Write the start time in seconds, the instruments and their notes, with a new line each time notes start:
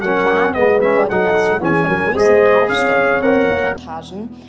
0.00 tuba F#3, trombone C#4, horn A#4, trumpet F#5
0.53 tuba G#3, trombone B3, horn B4, trumpet D#5
0.80 trombone C#4, trumpet E5
1.08 tuba F#3, trombone D#4, horn A4, trumpet F#5
1.60 tuba E3, trombone C#4, horn G#4, trumpet G#5
1.88 tuba F#3, horn A#4
2.13 tuba G#3, trombone G#4, horn C5, trumpet D#5
2.68 tuba C#4, horn C#5, trumpet F5
3.21 tuba C4, trombone A#4, trumpet F#5
3.49 tuba A#3